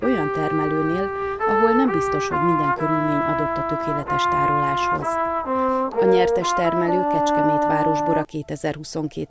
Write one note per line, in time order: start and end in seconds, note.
0.02 1.39 G4
1.39 1.86 A4
1.87 2.31 G4
2.31 2.78 F4
2.78 4.06 E4
4.07 5.00 F4
5.01 5.45 E4
5.45 5.91 C4
5.94 6.40 A#3
6.41 6.63 F4
6.63 6.86 E4
6.86 8.25 D4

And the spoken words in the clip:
olyan termelőnél, ahol nem biztos, hogy minden körülmény adott a tökéletes tároláshoz. A nyertes termelő Kecskemét Városbora 2022